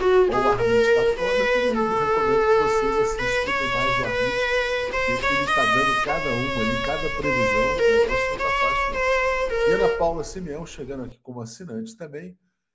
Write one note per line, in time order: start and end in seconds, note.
0.00 0.29 F#4
0.32 0.58 G#4
0.58 1.16 A#4
1.17 1.74 B4
1.74 3.18 A4
3.18 3.47 B4
3.47 4.04 C#5
4.04 4.90 B4
4.92 5.21 C5
5.22 5.47 C#5
5.47 6.04 D#5
6.07 7.22 C#5
7.23 7.79 C5
7.79 8.07 A#4
8.08 8.37 C5
8.39 8.93 C#5
8.93 9.50 C5
9.50 10.07 A#4